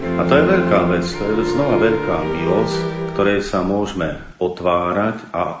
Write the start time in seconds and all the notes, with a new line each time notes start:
0.00 F2 A3 C4 F4
1.10 D3 F3 F4 A#4
2.18 E3 G3 G4